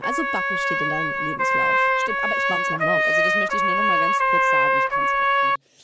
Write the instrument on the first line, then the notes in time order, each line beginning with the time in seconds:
trumpet
0.02 C#5
1.39 C5
2.07 C#5
2.79 D#5
3.49 C#5
4.19 C5
4.90 C#5